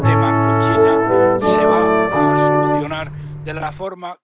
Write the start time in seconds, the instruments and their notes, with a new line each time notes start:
0.00 tuba A2, trombone C#4, horn E4, trumpet A4
0.73 tuba A3
1.06 tuba G3, trombone B3
1.39 tuba F#3, trombone A3, horn D4, trumpet D5
1.74 horn E4
2.12 tuba D3, trombone D4, horn F#4